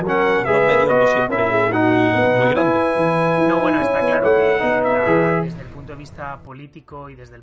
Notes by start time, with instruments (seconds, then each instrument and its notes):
0.00 tuba F#3, trombone C#4, horn A#4
0.07 trumpet F#5
0.44 tuba G#3, trombone G#4, horn B4, trumpet E5
0.67 tuba A#3
0.88 tuba B3, trombone F#4, trumpet D#5
1.28 tuba C#4, trombone E4, horn A#4, trumpet E5
1.49 horn G#4
1.69 tuba D#4, trombone D#4, horn F#4, trumpet F#5
2.12 tuba B3, horn B4
2.55 tuba E4, trombone E4, trumpet G#5
2.96 tuba E3
3.37 tuba E4
3.58 tuba D#4
3.79 tuba C#4, horn C#5
4.00 tuba B3
4.23 tuba A3, trumpet F#5
4.58 tuba B3, trombone D#4, horn B4
4.83 trumpet E5
5.05 tuba E3, trombone G#4